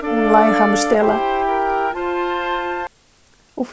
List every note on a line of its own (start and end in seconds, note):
0.00 0.95 D4
0.00 0.98 A4
0.00 0.97 D5
0.00 0.98 F5
0.97 1.93 E4
0.97 1.91 G4
0.97 1.44 C5
0.97 1.92 G5
1.47 1.95 A#4
1.91 2.87 F4
1.91 2.87 C5
1.91 2.87 A5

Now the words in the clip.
online gaan bestellen. Of